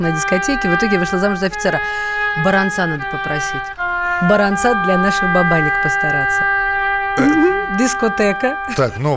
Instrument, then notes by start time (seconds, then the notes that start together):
oboe
0.01 G4
1.50 G#4
2.99 G4
3.77 F4
4.49 G4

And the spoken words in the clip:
на дискотеки. В итоге я вышла замуж за офицера. Баранца надо попросить. Баранца для наших бабанек постараться. Дискотека. Так, ну,